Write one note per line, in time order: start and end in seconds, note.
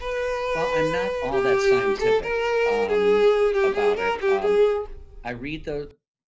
0.00 1.31 B4
1.31 1.98 G4
2.00 2.22 A4
2.22 2.88 A#4
2.88 3.53 G#4
3.53 3.74 G4
3.74 3.96 G#4
3.96 4.18 A#4
4.21 4.41 G4
4.41 4.85 G#4